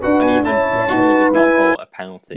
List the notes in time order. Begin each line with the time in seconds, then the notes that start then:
0.00 D4 F#4 B4 F#5
0.21 G#5
0.44 C#4 E4 C#5 A5
0.88 D#4 F#4 B4
1.32 E4 G#5